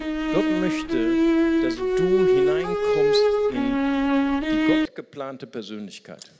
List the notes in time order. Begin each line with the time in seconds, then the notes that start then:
0.00 D#4
0.88 E4
1.77 F#4
2.63 G#4
3.54 C#4
4.42 D#4